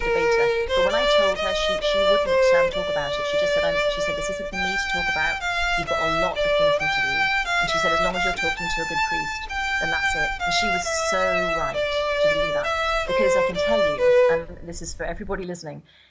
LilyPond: \new Staff \with { instrumentName = "violin" } { \time 4/4 \tempo 4 = 133 ais'4. c''8 d''4 dis''4 | d''4 c''4 d''2~ | d''2 g''2 | f''4 e''4 d''4 g''4~ |
g''8 f''8 e''4 f''8 g''8 a''4~ | a''4 g''2 f''4 | e''2 d''2 | e''4 c''4 d''4 b'4 | }